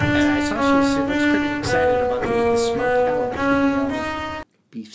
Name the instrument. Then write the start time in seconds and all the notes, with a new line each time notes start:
double bass
0.00 D4
0.56 C#4
1.08 D4
1.66 B3
2.24 A#3
2.77 B3
3.36 C#4
3.89 D#4